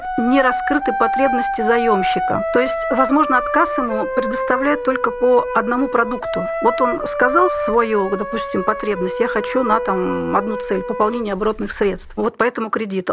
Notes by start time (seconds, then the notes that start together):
0.00 F#5
0.79 G5
1.57 F#5
2.32 E5
3.09 D5
3.88 C5
4.68 B4
6.21 E5
6.99 D5
7.79 C#5
8.93 B4